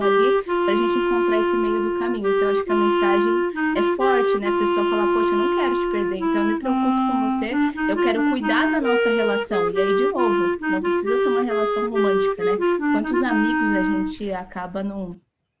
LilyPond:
\new Staff \with { instrumentName = "clarinet" } { \time 4/4 \tempo 4 = 136 g'4 f'2.~ | f'4 g'4 f'2 | dis'8 f'8 g'4 f'2~ | f'2 e'4 c'4~ |
c'4 d'8 dis'8 f'8 d'8 dis'4 | ais'4. gis'8 g'4 f'4 | dis'8 f'8 g'4 gis'4 g'4 | gis'8 f'8 d'8 dis'16 f'16 dis'2 | }